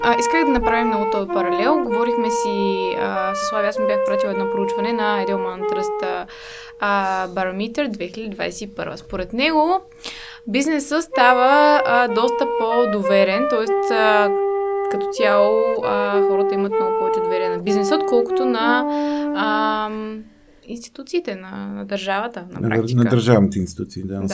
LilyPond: \new Staff \with { instrumentName = "saxophone" } { \time 4/4 \tempo 4 = 97 ais'4 a'4 f'4 ais'4~ | ais'4 d''4 c''4 ais'4~ | ais'4 gis'4 ais'2~ | ais'1~ |
ais'2 c''4. ais'8~ | ais'8 dis''8 c''8 d''8 g'2~ | g'8 c''4 b'8 g'4 a'4~ | a'8 g'4 fis'8 d'2 | }